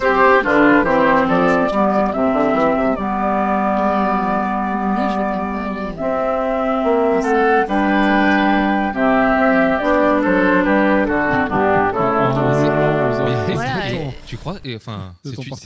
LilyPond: <<
  \new Staff \with { instrumentName = "flute" } { \time 4/4 \tempo 4 = 141 c''4 b'4 c''4 d''4~ | d''4 e''2 d''4~ | d''1~ | d''2 e''2~ |
e''4 fis''4 g''2~ | g''4 e''2 d''4 | c''4 b'4 a'4 g'4 | a'4 fis'2. | }
  \new Staff \with { instrumentName = "oboe" } { \time 4/4 g'4 f'4 g'4 a'4 | g'1~ | g'1~ | g'1~ |
g'4 a'4 b'2~ | b'4 g'2. | a'4 g'4 fis'4 d'4 | e'4 d'2. | }
  \new Staff \with { instrumentName = "clarinet" } { \time 4/4 g'4 d'4 c'2 | b4 c'2 b4~ | b1~ | b2 c'2~ |
c'2 d'2~ | d'4 c'2 d'4~ | d'2~ d'8 c'8 b4 | a1 | }
  \new Staff \with { instrumentName = "bassoon" } { \time 4/4 c'4 d4 e4 f4 | g4 c8 d8 e8 c8 g4~ | g1~ | g2 c'2 |
ais4 a4 g2~ | g4 c4 c'4 b4 | fis4 g4 d4 g,4 | cis4 d2. | }
>>